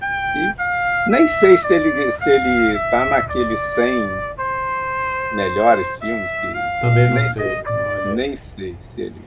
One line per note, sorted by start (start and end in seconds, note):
0.00 0.55 G5
0.57 1.10 F5
1.10 1.62 E5
1.62 2.17 D5
2.20 2.73 F5
2.73 3.28 E5
3.28 4.37 D5
4.37 6.00 C5
6.00 6.54 E5
6.54 7.35 F5
7.37 7.64 D#5
7.65 8.20 D5